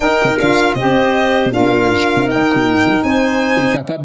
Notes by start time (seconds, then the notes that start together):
0.00 D#4 A#4 G5
0.38 D4 F4 F5
0.74 C4 G4 C5 D#5
1.50 D4 F4 A#4 F5
2.25 D#4 G5
3.03 C4 C5 G#5